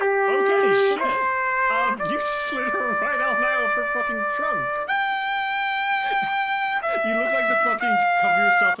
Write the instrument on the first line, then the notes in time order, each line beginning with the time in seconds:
trumpet
0.00 G4
0.99 C5
1.98 D5
4.87 G5
6.82 E5
7.80 F5